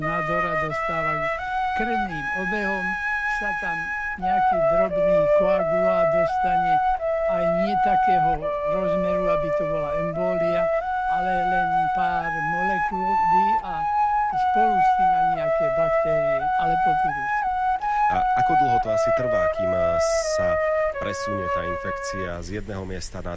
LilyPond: \new Staff \with { instrumentName = "flute" } { \time 4/4 \tempo 4 = 86 dis''4 e''4 fis''4 gis''4~ | gis''2 fis''8 e''8 d''4 | e''4 fis''4 e''4 fis''4 | d''2~ d''8 e''4 fis''8~ |
fis''4. gis''4 a''4 gis''8~ | gis''8 fis''4. e''4. fis''8~ | fis''8 gis''8 fis''8 gis''8 fis''4 e''8 dis''8 | e''4 dis''4 cis''2 | }